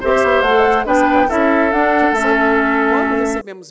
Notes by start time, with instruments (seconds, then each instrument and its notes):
0.00 bassoon C4, clarinet G4, oboe C5, flute E5
0.23 bassoon B3
0.41 bassoon A3, flute F#5
0.47 clarinet A4
0.84 bassoon B3, clarinet D4, oboe B4, flute G5
1.28 bassoon C#4, clarinet E4, oboe A4, flute E5
1.72 bassoon D4, clarinet D4, flute F#5
2.12 bassoon A3, clarinet C#4, flute E5